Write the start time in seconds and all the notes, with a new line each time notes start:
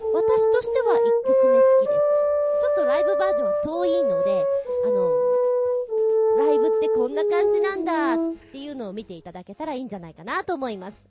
0.00 A4
0.63 A#4
1.23 C5
1.85 D5
3.71 C#5
4.65 B4
5.88 A4
7.10 G#4
7.75 E4